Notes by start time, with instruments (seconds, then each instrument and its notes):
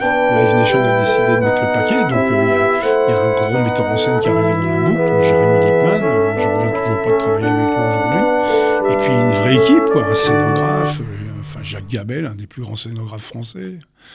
0.00 tuba B3, trombone D4, horn B4, trumpet G5
0.33 tuba A3
0.68 tuba G3, trombone E4
1.05 tuba A3
1.41 tuba B3, trombone D#4, trumpet F#5
1.75 horn A4
2.11 tuba C4, trombone E4, horn G4, trumpet E5
2.47 tuba B3
2.81 tuba A3, horn C5, trumpet F#5
3.51 tuba B3, trombone D#4, horn B4
3.87 horn A4
4.23 tuba E3, trombone E4, trumpet E5
4.60 horn F#4
4.94 trombone B3, horn G#4
5.99 tuba A3, trombone C#4, horn A4
6.34 tuba B3, trombone D4
6.70 tuba C#4, trombone E4
7.05 tuba A3, trombone C#4
7.40 trombone D4, tuba D4, trumpet F#5
7.75 tuba C#4
8.11 tuba B3, horn B4
8.48 tuba A3
8.80 tuba G3, trumpet E5
9.51 tuba A3, trombone C#4, horn A4
9.90 trumpet D5
10.24 tuba D3, trombone F#4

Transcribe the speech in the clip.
Live Nation a décidé de mettre le paquet. Donc, euh, il y, a, un gros metteur en scène qui est arrivé dans la boucle, Jérémy Lipman. Euh, J'en reviens toujours pas de travailler avec lui aujourd'hui. Et puis, une vraie équipe, quoi, un scénographe, enfin, Jacques Gabel, un des plus grands scénographes français.